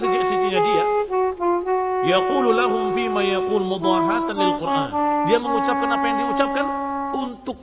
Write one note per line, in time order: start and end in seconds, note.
0.00 0.51 F#4
0.51 1.05 G#4
1.07 1.34 F#4
1.36 1.63 F4
1.63 3.78 F#4
3.78 4.32 E4
4.33 4.60 D4
4.61 4.88 C#4
4.89 5.40 D4
5.40 7.29 C#4